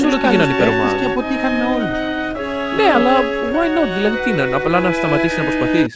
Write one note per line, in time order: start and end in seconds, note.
0.00 1.17 C#4
0.00 1.18 F#4
0.00 1.18 C#5
0.00 1.16 A5
1.16 2.34 C4
1.16 2.35 D#4
1.16 2.36 D#5
1.16 1.75 G#5
1.79 2.34 F#5
2.34 3.51 C#4
2.34 3.52 G#4
2.34 4.12 C#5
2.34 3.51 E5
3.51 4.68 D#4
3.51 4.70 F#4
3.51 4.71 F#5
4.12 5.87 B4
4.68 5.86 E4
4.68 5.28 E4
4.68 5.87 G#5
5.28 5.87 D#4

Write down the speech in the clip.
λέω ότι καλούς γίνανε παίχτες υπερομάδα. και αποτύχαν με όλους. Ναι, αλλά why not? Δηλαδή, τι είναι, απλά να σταματήσεις να προσπαθείς,